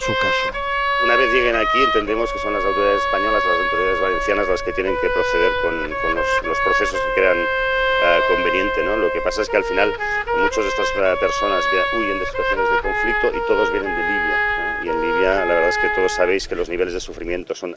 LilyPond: \new Staff \with { instrumentName = "oboe" } { \time 4/4 \tempo 4 = 117 c''4 cis''2 dis''4 | cis''1~ | cis''4. b'2 cis''8 | c''8 cis''4 c''2~ c''8~ |
c''2~ c''8 ais'4 gis'8 | ais'8 c''4 cis''2~ cis''8 | c''8 ais'8 gis'4 ais'4 gis'4~ | gis'4 ais'4 gis'2 | }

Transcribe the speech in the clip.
su caso. Una vez lleguen aquí, entendemos que son las autoridades españolas, las autoridades valencianas, las que tienen que proceder con, los, procesos que crean eh, conveniente. ¿no? Lo que pasa es que al final muchas de estas eh, personas huyen de situaciones de conflicto y todos vienen de Libia. Y en Libia la verdad es que todos sabéis que los niveles de sufrimiento son